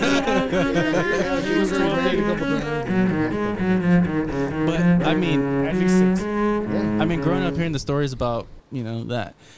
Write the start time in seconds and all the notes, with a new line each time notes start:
0.00 C#4
0.24 C4
0.53 C#4
0.74 D#4
0.96 F4
1.24 C#4
1.43 D#4
1.70 C#4
1.90 C4
2.14 G#3
2.38 C#4
2.62 A#3
2.88 F#3
3.10 D#3
3.31 G#3
3.59 F#3
3.81 F3
4.05 D#3
4.30 C#3
4.51 D#3
4.77 F3
5.03 D#3
5.23 C#3
5.71 F#3
6.19 G#3
6.65 G#2
7.13 C#3